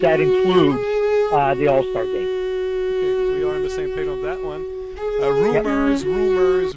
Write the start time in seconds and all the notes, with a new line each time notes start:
0.00 F#4
0.70 G#4
1.41 F#4
4.96 G#4
5.64 C#4
6.00 F#4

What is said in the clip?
that includes uh, the All Star game. Okay, we are on the same page on that one. Uh, rumors, yep. rumors,